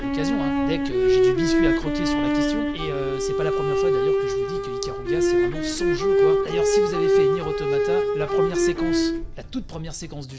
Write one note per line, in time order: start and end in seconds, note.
0.00 0.90 C#4
0.90 1.35 F#4
1.35 1.81 E4
1.84 2.76 D4
2.77 5.05 G4
5.05 5.52 F4
5.53 5.76 D#4
5.78 5.99 F4
5.99 6.45 G4
6.48 6.93 G#4
6.93 7.39 G4
7.41 8.27 G#4
8.27 8.50 G4
8.52 8.75 F4
8.76 9.22 E4